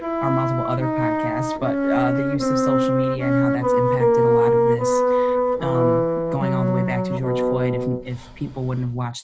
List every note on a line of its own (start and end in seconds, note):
0.00 0.79 E4
0.79 1.59 D#4
1.61 2.38 C#4
2.38 3.18 C4
3.18 3.58 C#4
3.60 3.98 B3
3.98 4.77 A#3
4.77 5.57 B3
5.59 6.39 E3
6.39 7.19 F#3
7.21 8.01 B2